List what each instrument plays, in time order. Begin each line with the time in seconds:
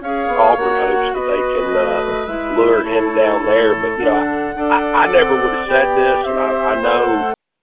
0.00 bassoon C#4, clarinet G#4, oboe C#5, flute F5
0.27 bassoon B3
0.56 bassoon A#3, clarinet F#4, flute F#5
1.13 bassoon B3, oboe B4, flute D#5
1.72 bassoon A3
2.26 bassoon G#3, clarinet E4, flute E5
2.83 bassoon A3, oboe A4, flute C#5
3.41 bassoon A2
3.97 bassoon D3, clarinet D4, flute F#5
4.55 bassoon D4, clarinet A4, oboe D5
5.13 bassoon C4
5.65 bassoon B3, clarinet G4, flute G5
6.23 bassoon C4, oboe C5, flute E5
6.79 bassoon B3, clarinet A4, flute F#5
7.12 bassoon A3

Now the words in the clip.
Auburn hopes that they can uh, lure him down there. But, you know, I, I never would have said this, and I, I know